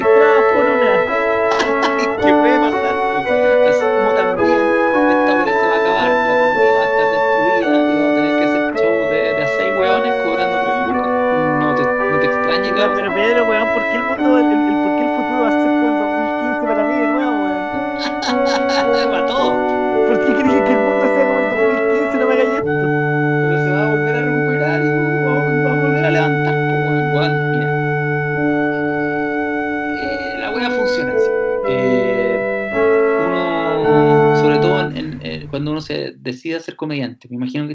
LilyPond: <<
  \new Staff \with { instrumentName = "trumpet" } { \time 4/4 \tempo 4 = 55 e''2 fis''2 | gis''4 a''2 fis''4 | e''4 fis''4 d''2 | e''4 fis''2~ fis''16 e''8 fis''16~ |
fis''2~ fis''8. e''4~ e''16~ | e''8. fis''2.~ fis''16~ | fis''1~ | fis''4 e''2 fis''4 | }
  \new Staff \with { instrumentName = "horn" } { \time 4/4 cis''8 b'8 a'2 d''8 cis''8 | b'4 a'8 b'8 cis''4 d''4 | cis''2 b'2 | a'1~ |
a'8. cis''4 fis'4 b'4 a'16~ | a'1~ | a'1 | b'2 a'2 | }
  \new Staff \with { instrumentName = "trombone" } { \time 4/4 a'4 e'8 cis'8 d'8 fis'8 b'8 a'8 | gis'8 fis'8 e'4 a'2~ | a'4 fis'2 g'4 | e'4 d'2.~ |
d'8. cis'4 d'2 cis'16~ | cis'8. d'2.~ d'16~ | d'1~ | d'2 cis'4 a4 | }
  \new Staff \with { instrumentName = "tuba" } { \time 4/4 a8 b8 cis'8 a8 d'8 cis'8 b4 | e'8 d'8 cis'8 b8 a4 d'4 | a4 ais4 b2 | cis'4 d'2.~ |
d'16 cis'8 b8 ais8 b8 a8 g4 a16~ | a8. d2.~ d16~ | d2 d'4. cis'8 | b8 a8 g4 a4 d4 | }
>>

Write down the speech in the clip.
entradas por una. ¿qué puede pasar? Pues? Así como también esta weá se va a acabar, la economía va a estar destruida y vamos a tener que hacer show de, de a seis weones cobrando tres lucas. No te, no te extrañe que va a pero Pedro, weón, ¿por qué el mundo, el, el- por qué el futuro va a ser como el 2015 para mí de nuevo, weón? Va todo. ¿Por qué crees que el mundo sea como el 2015? No me hagáis esto. Pero se va a volver a recuperar y va a, va a volver a levantar. Pues, weón, weón, mira. Eh, eh, la weá funciona así. Eh, uno, sobre todo en- en- eh, cuando uno se decide ser comediante, me imagino que